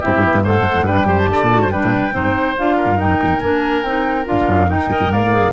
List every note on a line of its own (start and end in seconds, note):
0.00 0.23 C4
0.00 0.43 E4
0.00 0.43 G4
0.00 0.44 E5
0.23 0.45 B3
0.43 0.86 A3
0.43 0.86 A4
0.43 0.85 C5
0.43 0.87 F#5
0.85 1.28 G3
0.85 1.05 D4
0.85 1.07 B4
0.85 1.18 G5
1.05 1.47 G4
1.05 1.29 C5
1.18 1.70 A5
1.28 1.71 D3
1.28 1.62 D5
1.49 1.71 F#4
1.62 1.72 C5
1.70 2.11 G3
1.70 2.12 D4
1.70 2.14 B4
1.70 2.55 G5
2.11 2.54 C4
2.11 2.55 D#4
2.11 2.76 C5
2.57 2.95 D4
2.57 3.00 F4
2.57 3.00 F5
2.76 4.89 A#4
2.95 3.37 D#4
2.95 3.42 D#4
2.95 3.40 G5
3.40 3.83 A#3
3.40 3.85 D4
3.40 3.82 G#5
3.82 4.25 C4
3.82 4.24 D#4
3.82 4.25 G5
4.24 4.69 D4
4.24 4.67 F4
4.24 4.69 F5
4.68 4.88 D#4
4.68 5.12 D#4
4.68 5.11 G5
4.88 5.31 A#4
4.88 5.12 D#5
5.11 5.51 A#3
5.11 5.51 D5
5.11 5.51 F5
5.32 5.51 G#4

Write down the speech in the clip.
poco el tema de la carrera, cómo va a ser y tal, y bueno, tiene buena pinta. Es ahora las siete y media y